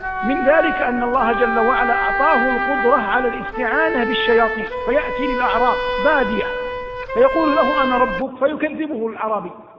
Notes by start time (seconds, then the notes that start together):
0.00 F#4
1.18 G4
3.52 A4
4.70 B4
7.07 C5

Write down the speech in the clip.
من ذلك أن الله جل وعلا أعطاه القدرة على الاستعانة بالشياطين فيأتي للأعراب بادية فيقول له أنا ربك فيكذبه الأعرابي.